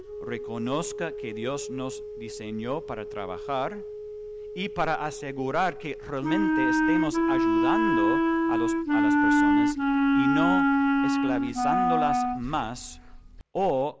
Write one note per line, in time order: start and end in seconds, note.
0.00 6.18 G#4
6.22 7.10 D#4
7.10 8.85 E4
8.85 9.73 D4
9.74 11.51 C#4
11.52 12.40 B3